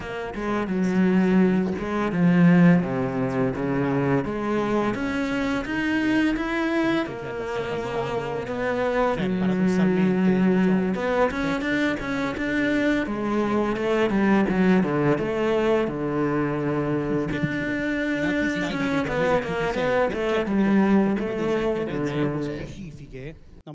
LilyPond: \new Staff \with { instrumentName = "cello" } { \time 4/4 \tempo 4 = 85 ais8 gis8 fis4. gis8 f4 | c4 cis4 gis4 cis'4 | dis'4 e'4 ais2 | b4 fis2~ fis8 b8 |
cis'8 d'8 cis'8 d'4 gis4 a8 | g8 fis8 d8 a4 d4.~ | d8 d'2 cis'8 b8 ais8 | b8 a8 g4 a4 d4 | }